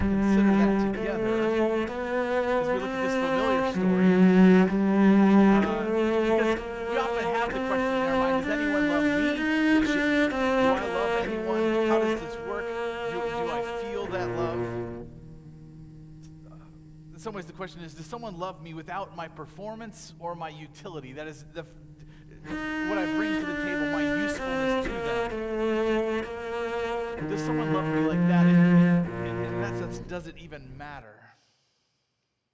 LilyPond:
\new Staff \with { instrumentName = "cello" } { \time 4/4 \tempo 4 = 64 g4 a4 b4 c'4 | fis4 g4 a4 ais4 | c'4 d'4 dis'8 d'8 c'8 ais8 | a4 ais2 ais,4 |
dis1~ | dis1 | dis'4 d'4 c'8 ais8 a4 | ais4 dis4 f4 ais,4 | }